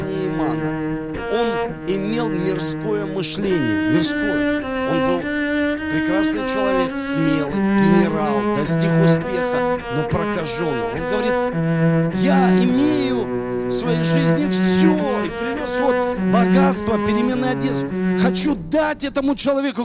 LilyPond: \new Staff \with { instrumentName = "cello" } { \time 4/4 \tempo 4 = 104 dis2 ais4 dis4~ | dis2 dis'4 d'4 | c'4 d'4 dis'4 c'4 | cis'4 g4 gis4 e4 |
b4 ais8 gis8 ais4 b4 | e4 fis4 b,2 | e4 fis4 gis8 ais8 b4 | fis4 gis4 cis4 fis4 | }